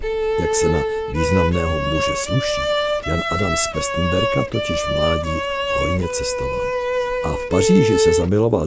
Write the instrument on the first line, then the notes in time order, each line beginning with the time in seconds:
violin
0.01 A4
1.14 B4
1.52 C#5
2.26 D5
3.02 E5
3.73 C#5
4.53 D5
5.23 C#5
6.01 B4
7.50 A4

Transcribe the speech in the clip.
Jak se na významného muže sluší, Jan Adam z Questenberka totiž v mládí hojně cestoval. A v Paříži se zamiloval